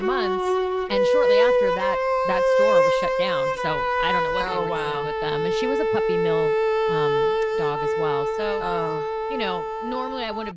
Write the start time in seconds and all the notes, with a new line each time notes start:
0.00 F#4
0.89 B4
1.79 C5
3.56 B4
4.48 A4